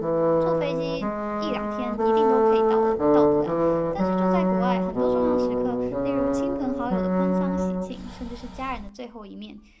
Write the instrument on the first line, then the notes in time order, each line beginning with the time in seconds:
bassoon
0.00 E3
1.00 G#3
1.97 A3
2.98 D3
3.45 E3
3.97 F#3
4.92 B2
5.90 C#3
6.89 F#3